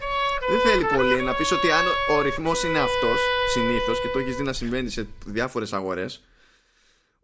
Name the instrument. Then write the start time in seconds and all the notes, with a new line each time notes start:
oboe
0.00 C#5
0.41 B4
0.82 A4
0.97 B4
1.18 C#5
2.44 B4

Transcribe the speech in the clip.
δεν θέλει πολύ να πεις ότι αν ο ρυθμός είναι αυτός συνήθως και το έχεις δει να συμβαίνει σε διάφορες αγορές,